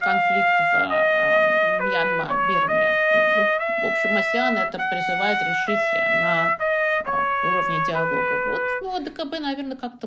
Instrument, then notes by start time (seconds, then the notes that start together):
trumpet
0.00 F5
0.89 D#5
1.79 B4
2.28 C#5
2.68 D#5
3.59 E5
4.78 F#5
5.67 E5
6.59 D#5
7.05 C#5
7.93 B4